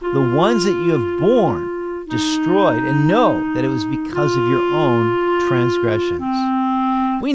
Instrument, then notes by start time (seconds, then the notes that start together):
clarinet
0.01 F4
2.06 D#4
4.12 F4
6.19 C4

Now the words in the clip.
the ones that you have borne destroyed and know that it was because of your own transgressions. We